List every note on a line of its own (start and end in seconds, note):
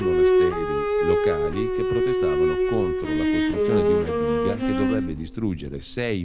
0.00 0.51 F#4
0.51 1.52 G#4
1.53 3.04 F#4
3.04 3.53 D#4
3.53 4.04 G#3
4.07 4.58 A#3
4.58 5.09 C4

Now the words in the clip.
monasteri locali che protestavano contro la costruzione di una diga che dovrebbe distruggere sei